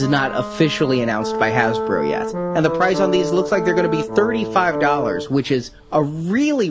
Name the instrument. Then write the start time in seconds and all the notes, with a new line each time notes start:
bassoon
0.00 G#3
1.18 A3
2.31 F3
2.63 E3
2.90 D3
3.51 A3
4.06 A2
4.67 D3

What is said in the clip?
is not officially announced by Hasbro yet. And the price on these looks like they're going to be $35, which is a really,